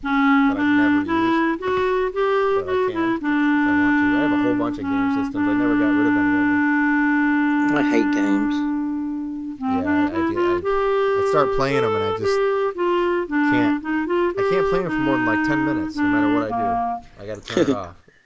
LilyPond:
\new Staff \with { instrumentName = "clarinet" } { \time 4/4 \tempo 4 = 113 cis'4 d'4 e'4 fis'4 | g'4 fis'8 e'8 d'2~ | d'4 cis'4 d'2~ | d'1~ |
d'2 c'8 d'8 e'8 f'8 | g'2 a'4 g'4 | f'4 d'4 dis'8 f'8 g'4 | dis'2 d'4 ais4 | }